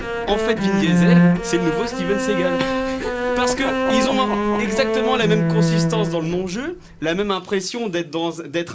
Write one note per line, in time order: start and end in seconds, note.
0.00 0.27 A#3
0.30 0.57 A3
0.58 0.84 G3
0.84 1.36 F3
1.36 1.91 A#3
1.91 3.00 C4
3.02 3.57 B3
3.59 4.10 C4
4.10 4.65 G#3
4.66 5.20 A3
5.21 6.30 E3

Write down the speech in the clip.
En fait, Vin Diesel, c'est le nouveau Steven Seagal. Parce que ils ont exactement la même consistance dans le non-jeu, la même impression d'être